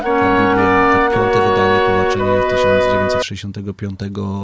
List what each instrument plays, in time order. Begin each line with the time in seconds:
0.00 bassoon A#3, clarinet C#4, oboe C#5, flute F#5
0.56 oboe D5
1.11 clarinet F#4, oboe C#5
2.17 bassoon B3, oboe B4, flute D#5